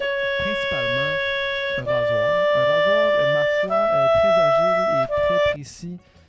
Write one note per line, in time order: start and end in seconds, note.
0.00 1.83 C#5
1.85 3.68 D5
3.68 5.07 E5
5.08 5.54 D5